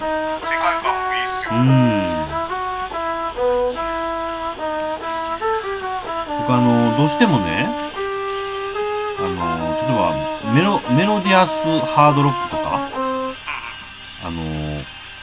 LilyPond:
\new Staff \with { instrumentName = "trombone" } { \time 4/4 \tempo 4 = 144 dis'4 e'4 fis'4. e'8 | dis'4. e'8 fis'4 e'4 | b4 e'2 dis'4 | e'4 a'8 g'8 fis'8 e'8 d'4~ |
d'2. g'4~ | g'4 gis'4 g'8 f'8 dis'4~ | dis'4 cis'4 dis'4 f'8 dis'8~ | dis'4 f'4 dis'8 cis'8 c'4 | }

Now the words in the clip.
うん。世界観もいいっすうよ。ん。僕あの、どうしてもね、あの、例えばメロ、メロディアスハードロックとか。あの、